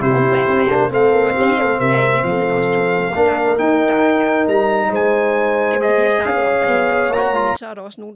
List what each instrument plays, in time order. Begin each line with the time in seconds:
0.00 tuba C3, trombone E4, horn G4, trumpet C5
0.47 tuba C4
0.69 tuba A#3, trombone D4
0.90 tuba A3, trombone C4, horn A4, trumpet F5
1.12 tuba A#3
1.35 tuba C4, horn G4
1.58 horn A4
1.79 tuba C3, horn A#4, trumpet E5
2.23 tuba F3, horn A4, trumpet F5
3.14 tuba A#3, trombone D4, horn A#4
3.58 trombone D#4, tuba D#4, trumpet G5
4.47 tuba G3, trumpet A#5
4.89 tuba G#3, horn C5, trumpet G#5
5.80 trombone G#4, trumpet D#5
6.25 tuba C#4, horn C#5, trumpet F5
6.67 tuba B3
7.10 tuba A#3, trombone F#4, trumpet A#5
7.34 trombone F4